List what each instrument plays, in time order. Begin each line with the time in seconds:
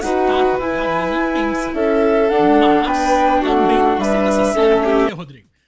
0.00 bassoon D#4, viola F#4, violin B4, flute F#5
0.58 bassoon E4, viola E4, flute G#5
1.73 bassoon C#4, violin A4, flute E5
2.29 viola D4, bassoon D4, flute F#5
2.84 bassoon B3, violin B4, flute G5
3.41 bassoon A3, violin F#4, flute F#5
3.97 bassoon G3, violin B4, flute E5
4.54 bassoon A3, viola C#4, violin A4
4.84 violin G4